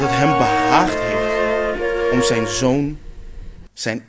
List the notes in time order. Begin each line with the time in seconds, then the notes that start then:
0.00 A#3 C#4 C#5 F#5
0.44 D#4
0.86 A3 F4 C5 D#5
1.77 A#3 A#4 C#5